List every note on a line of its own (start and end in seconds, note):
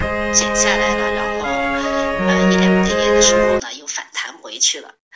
0.00 1.45 G#3
0.00 2.16 G#4
0.00 1.42 C5
0.00 1.43 D#5
1.43 2.17 C#4
1.43 2.88 C#5
1.43 1.79 F5
1.83 3.60 D#5
2.18 2.89 F#3
2.18 2.89 A#4
2.88 3.60 G#3
2.88 3.25 G#4
2.88 3.60 C5
3.26 3.42 F4
3.42 3.60 F#4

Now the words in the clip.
减下来了，然后，呃，一两个月的时候呢，又反弹回去了，